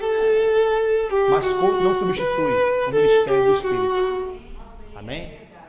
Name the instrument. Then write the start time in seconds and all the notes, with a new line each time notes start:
violin
0.00 A4
1.10 G4
1.43 F#4
2.18 B4
2.91 A4
3.28 G4
3.63 F#4